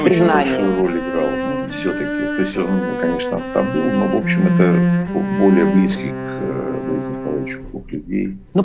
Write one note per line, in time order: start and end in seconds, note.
0.00 0.42 A3
0.43 0.85 A#3
0.85 1.69 C4
1.69 2.54 D4
2.54 3.38 B3
3.38 4.21 C4
4.21 5.06 F3
5.06 5.90 G3
5.94 7.63 C3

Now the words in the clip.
очень большую роль играл mm. все-таки. То есть он, конечно, там был, но, в общем, это более близкий к Борису Николаевичу круг людей. Ну,